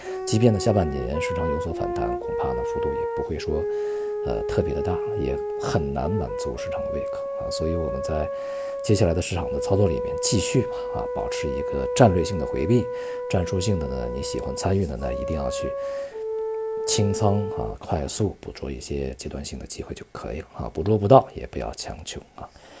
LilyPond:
\new Staff \with { instrumentName = "horn" } { \time 4/4 \tempo 4 = 108 fis'2 b'4 f'4 | ais'2 gis'2~ | gis'2~ gis'8. a'8 b'8 cis''16~ | cis''1~ |
cis''8. b'2.~ b'16~ | b'1~ | b'2. cis''4~ | cis''4 a'2. | }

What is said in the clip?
即便呢下半年市场有所反弹，恐怕呢幅度也不会说。呃，特别的大，也很难满足市场的胃口啊，所以我们在接下来的市场的操作里面，继续啊，保持一个战略性的回避，战术性的呢，你喜欢参与的呢，一定要去清仓啊，快速捕捉一些阶段性的机会就可以了啊，捕捉不到也不要强求啊。